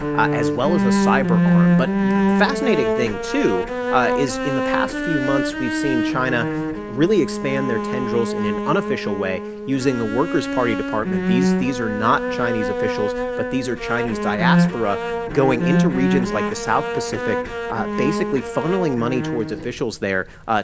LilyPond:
\new Staff \with { instrumentName = "cello" } { \time 4/4 \tempo 4 = 98 d4 g4 f4 g4 | a4 ais4 b4 c'4 | d'4 dis'4 dis4 gis4~ | gis1 |
cis'2 fis4 b4~ | b2~ b8 ais8 gis8 f8 | ais4 dis8 f8 fis8 gis8 ais4 | b8 ais8 gis4 ais4 dis4 | }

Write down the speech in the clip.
uh, as well as a cyber arm. But the fascinating thing, too, uh, is in the past few months, we've seen China really expand their tendrils in an unofficial way using the Workers' Party department. These these are not Chinese officials, but these are Chinese diaspora going into regions like the South Pacific, uh, basically funneling money towards officials there uh,